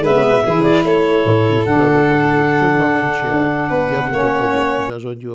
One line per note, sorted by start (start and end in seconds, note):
0.00 0.41 G#3
0.00 0.46 B3
0.00 0.43 B4
0.00 0.63 E5
0.43 0.84 E3
0.43 1.66 E4
0.43 0.84 G#4
0.63 0.83 D5
0.84 1.24 A3
0.84 3.69 A4
0.84 1.65 C#5
1.24 1.65 A2
1.65 3.29 D3
1.65 4.11 D4
1.65 4.90 F#5
3.31 3.70 D4
3.69 4.10 B3
3.69 4.09 B4
4.12 4.90 A#3
4.12 4.90 C#4
4.12 4.90 C#5